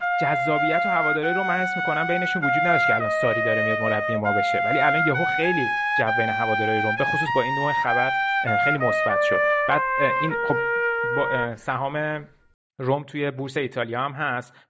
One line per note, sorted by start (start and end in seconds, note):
0.00 1.21 F5
1.21 2.41 F#5
2.41 3.00 F5
3.00 4.21 D#5
4.24 5.13 F5
5.13 5.42 F#5
5.42 6.03 G#5
6.06 6.97 G5
6.97 7.25 G#5
7.25 7.86 A#5
7.87 8.46 G5
8.46 8.77 F5
8.79 9.09 D#5
9.09 9.69 D5
9.69 10.29 C5
10.29 11.51 A#4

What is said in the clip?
جذابیت و هواداری رو من حس می‌کنم بینشون وجود نداشت که الان ساری داره میاد مربی ما بشه. ولی الان یهو خیلی جو بین هواداری روم به خصوص با این نوع خبر خیلی مثبت شد. بعد این خب سهام روم توی بورس ایتالیا هم هست.